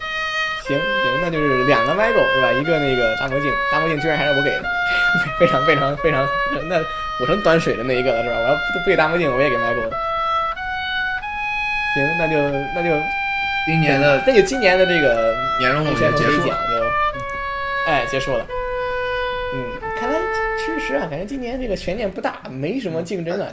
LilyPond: \new Staff \with { instrumentName = "oboe" } { \time 4/4 \tempo 4 = 91 dis''4 c''4 cis''4 c''4 | f''4 cis''4 fis''4 f''4 | dis''4 cis''4 dis''2 | f''2 cis''4 e''4 |
fis''4 gis''2 g''4~ | g''2 fis''4 e''4 | d''4 e''8 d''8 cis''2 | b'2 a'2 | }